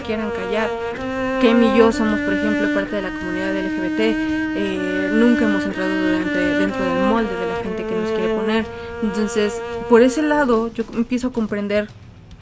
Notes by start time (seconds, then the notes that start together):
0.00 A#3
0.97 C4
1.91 D4
2.88 D#4
4.75 D4
5.74 D#4
6.23 D4
6.69 C4
7.18 A#3
7.64 A3
8.59 A#3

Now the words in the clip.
quieran callar. Kemi y yo somos, por ejemplo, parte de la comunidad LGBT. eh, nunca hemos entrado durante, dentro del molde de la gente que nos quiere poner. Entonces, por ese lado, yo empiezo a comprender